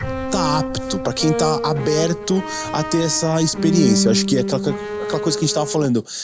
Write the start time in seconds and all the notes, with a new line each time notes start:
0.01 C4
1.18 A#3
1.78 G#3
2.36 D#4
3.53 G3
4.69 G#3